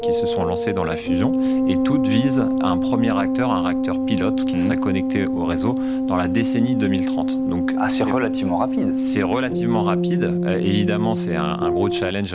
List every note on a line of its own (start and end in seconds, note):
0.00 1.05 A#3
1.06 9.48 C4
9.49 11.60 F3
11.60 12.11 F4